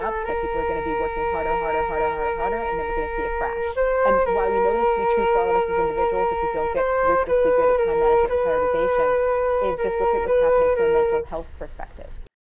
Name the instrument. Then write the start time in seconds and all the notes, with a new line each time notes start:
flute
0.00 A4
0.24 A#4
3.75 C5
4.25 A#4
6.75 C5
7.27 B4
7.77 A#4
8.28 B4
9.77 A#4
10.27 B4
10.75 A#4